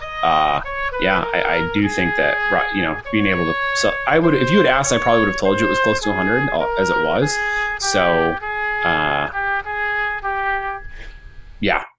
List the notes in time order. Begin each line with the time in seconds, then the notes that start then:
0.00 D#5
0.64 C#5
0.92 B4
1.22 A#4
1.82 G#4
3.05 C#5
4.22 C5
4.82 C#5
5.44 C5
6.01 G#4
6.59 A#4
7.20 G#4
7.81 G4
8.40 G#4
9.32 G4
9.65 G#4
10.22 G4